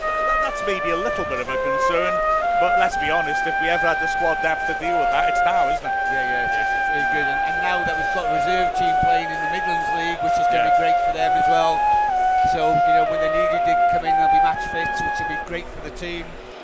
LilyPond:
\new Staff \with { instrumentName = "flute" } { \time 4/4 \tempo 4 = 124 dis''4 d''2 c''4 | dis''4 f''4 g''2~ | g''2 f''2 | g''1~ |
g''4 f''4 fis''4 gis''4~ | gis''4 f''2 fis''4 | gis''4 fis''4 f''4 dis''4 | f''4 g''4 gis''2 | }